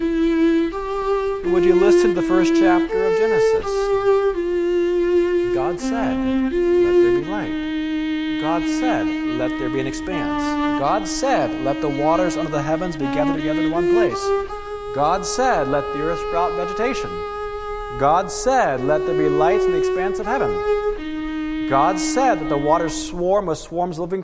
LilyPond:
\new Staff \with { instrumentName = "viola" } { \time 4/4 \tempo 4 = 83 e'4 g'4 f'4 e'4 | a'4 g'4 f'2 | c'4 f'4 dis'2~ | dis'2 d'4 dis'4~ |
dis'2 cis'8 dis'8 f'8 g'8 | gis'1~ | gis'2 fis'2 | gis'4 dis'2. | }